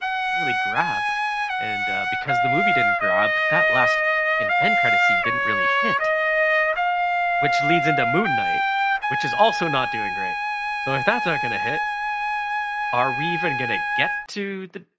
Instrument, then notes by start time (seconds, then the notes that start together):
trumpet
0.01 F#5
0.74 G#5
1.49 F#5
2.27 F5
3.00 D#5
4.48 F5
5.23 C#5
5.99 D#5
6.76 F5
8.23 G5
9.01 G#5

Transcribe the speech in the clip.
didn't really grab, and uh, because the movie didn't grab, that last fucking end credit scene didn't really hit, which leads into Moon Knight, which is also not doing great. So if that's not going to hit, are we even going to get to the